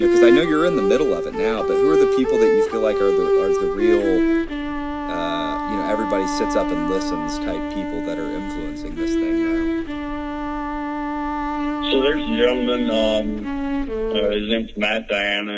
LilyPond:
\new Staff \with { instrumentName = "viola" } { \time 4/4 \tempo 4 = 134 f'4 g'2 a'8 g'8~ | g'4 a'4 g'2~ | g'8 f'8 e'4 d'2~ | d'1~ |
d'1 | e'2 d'2~ | d'1~ | d'2 cis'4 a4 | }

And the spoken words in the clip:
know, because I know you're in the middle of it now, but who are the people that you feel like are the are the real, uh, you know, everybody sits up and listens type people that are influencing this thing now? So there's a gentleman, um, uh, his name's Matt Diana,